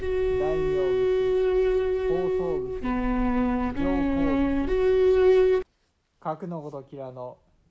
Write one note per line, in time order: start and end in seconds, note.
0.00 2.81 F#4
2.81 3.75 B3
3.75 4.67 C#4
4.67 5.61 F#4